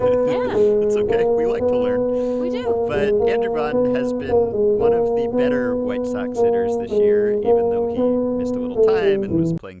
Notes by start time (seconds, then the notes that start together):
0.00 B3
0.52 G#3
1.08 A#3
1.59 B3
2.65 A#3
2.94 G#3
3.19 A#3
3.71 B3
4.28 A#3
4.52 G#3
4.79 A#3
5.32 B3
6.35 A#3
6.89 G#3
7.44 A#3
7.95 B3
8.75 A3
9.00 G3
9.29 E3